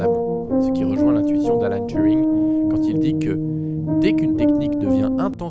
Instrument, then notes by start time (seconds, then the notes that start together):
tuba
0.00 A#3
0.50 C4
0.95 D4
1.43 A#3
1.94 D#4
2.90 D#3
3.86 D#4
4.39 D4
4.84 C4